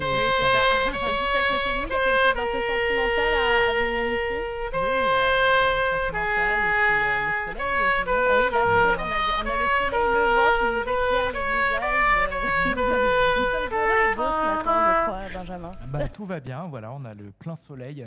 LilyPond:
\new Staff \with { instrumentName = "oboe" } { \time 4/4 \tempo 4 = 127 c''2 cis''2 | c''4 ais'2.~ | ais'2 c''2~ | c''4 gis'2. |
cis''4 b'4 ais'4 dis''4 | cis''4 ais'2 b'4 | cis''4 d''4 cis''4 b'4~ | b'4 a'4 dis'4 e'4 | }